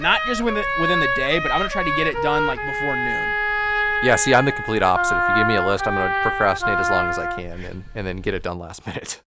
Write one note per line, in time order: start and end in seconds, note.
0.00 0.42 D#5
0.46 1.30 C#5
1.30 1.70 D#5
1.70 2.12 C#5
2.13 2.55 A#4
2.56 4.93 G#4
4.93 5.76 F4
5.78 6.60 G4
6.60 7.43 F4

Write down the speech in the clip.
Not just within the, within the day, but I'm gonna try to get it done like before noon. Yeah, see, I'm the complete opposite. If you give me a list, I'm gonna procrastinate as long as I can and and then get it done last minute.